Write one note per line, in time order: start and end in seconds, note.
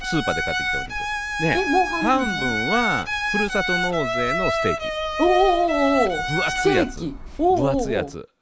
0.00 0.87 F#5
0.90 2.18 G#5
2.18 3.05 F#5
3.06 3.48 G#5
3.48 3.92 F#5
3.92 4.79 E5
4.79 5.66 D#5
5.68 6.09 E5
6.09 6.96 F#5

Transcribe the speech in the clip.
スーパーで買ってきたお肉、う半分。半分はふるさと納税のステーキ。おー。おー分厚いやつ。分厚いやつ。